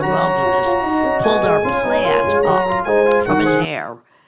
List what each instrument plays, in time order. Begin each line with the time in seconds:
0.00 tuba F#3, trombone F#4, horn C#5, trumpet A#5
0.45 tuba F#4
0.65 tuba F4
0.82 tuba D#4, horn D#5
1.03 tuba C#4
1.22 tuba B3, trumpet G#5
1.42 tuba G#3
1.63 tuba C#4, trombone F4, horn C#5
1.84 tuba B3, trombone D#4
2.04 tuba A#3, trombone F4
2.26 tuba G#3
2.42 tuba F#3, trombone F#4, trumpet A#5
2.68 trombone F4
2.84 tuba G#3, trombone D#4, horn C5, trumpet G#5
3.05 trombone F4
3.24 tuba D#3, trombone F#4, horn A#4, trumpet F#5
3.42 trombone G#4, horn C5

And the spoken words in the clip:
involved in this, pulled our plant up from his hair